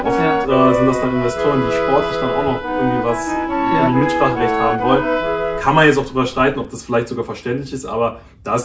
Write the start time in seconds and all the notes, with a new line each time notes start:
0.00 A#3 C#4 C#5 F#5
0.46 B3 F#4 B4 D5
0.86 B2 D#5
1.12 E5
1.33 E3 G#4
2.61 B3 D#4 F#5
3.05 E4 G#5
3.26 D#4
3.47 C#4 C#5 A5
3.91 B3 G#4 G#5
4.33 A3 C#5 F#5
4.77 B3 D#4 B4
5.00 E5
5.19 E3 G#4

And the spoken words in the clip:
Oft ja. äh, sind das dann Investoren, die sportlich dann auch noch irgendwie was, ja. irgendwie Mitspracherecht haben wollen. Kann man jetzt auch darüber streiten, ob das vielleicht sogar verständlich ist, aber da ist